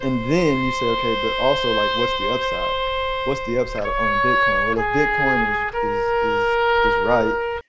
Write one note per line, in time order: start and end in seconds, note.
0.00 3.81 C5
3.83 4.76 C#5
4.76 5.71 G#4
5.73 7.61 A#4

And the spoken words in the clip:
and then you say, okay, but also like, what's the upside? What's the upside on Bitcoin? Well, if Bitcoin is is is is right